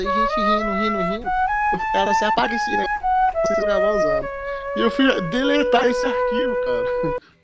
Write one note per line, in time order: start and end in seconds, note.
0.04 0.29 C#5
0.29 0.58 D#5
0.58 1.18 E5
1.24 1.47 F#5
1.47 1.77 G#5
1.77 2.37 A5
2.39 2.99 G#5
3.01 3.31 F#5
3.34 3.60 E5
3.60 4.20 D#5
4.21 5.41 C#5
5.41 7.18 B4